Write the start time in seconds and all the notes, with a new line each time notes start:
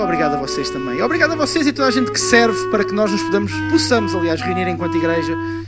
0.00 B3
0.43 F#4
1.75 G#4
2.16 F#4
3.02 E4
3.47 D#4
3.93 E4
4.36 B3
4.77 E4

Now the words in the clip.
obrigado a vocês também. Obrigado a vocês e toda a gente que serve para que nós nos podamos, possamos, aliás, reunir enquanto igreja.